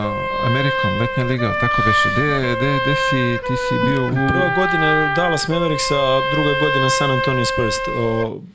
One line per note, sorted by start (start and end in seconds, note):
0.00 1.37 C5
1.37 2.40 D5
2.41 3.42 C5
3.42 4.11 B4
4.15 5.50 G4
5.50 8.26 C5